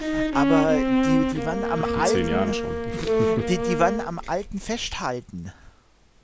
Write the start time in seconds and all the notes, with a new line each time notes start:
0.00 D#4
0.33 C#4
0.67 C4
1.36 A#3
3.06 A3
3.39 A#3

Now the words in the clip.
aber die, die werden am Ach, in alten, zehn Jahren schon. Die, die werden am alten festhalten.